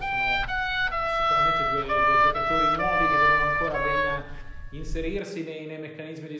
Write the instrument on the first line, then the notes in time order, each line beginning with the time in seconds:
oboe
0.00 G5
0.47 F#5
0.91 E5
1.88 D5
2.33 E5
2.78 D5
3.73 C#5